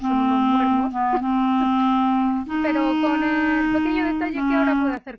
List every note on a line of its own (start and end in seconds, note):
0.00 0.91 C4
0.91 1.20 B3
1.20 2.45 C4
2.46 4.33 D#4
4.33 4.95 C#4